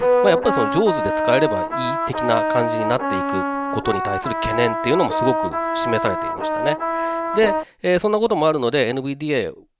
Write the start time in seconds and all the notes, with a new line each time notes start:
0.00 B3
0.43 C#4
0.85 D#4
1.70 E4
2.13 D#4
3.00 C#4
3.84 F#4
4.23 E4
5.09 D#4
5.52 E4
6.40 D#4
6.79 E4
7.44 D#4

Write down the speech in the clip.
まあやっぱりその上手で使えればいい的な感じになっていくことに対する懸念っていうのもすごく示されていましたね。で、えーそんなこともあるので NVDA